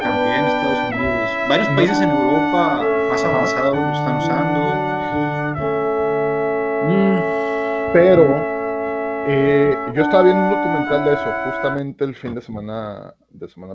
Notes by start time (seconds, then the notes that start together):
0.00 B3 D4 B4 G5
0.91 C#4 E4 A4 E5
1.85 D4 F#5
2.78 A3 C#4 E5
3.73 D3 D4 F#5
4.18 E3
4.63 F#3
5.11 D3
5.54 A3 C#4 E5
9.95 D4 F#5
10.85 C#4 E4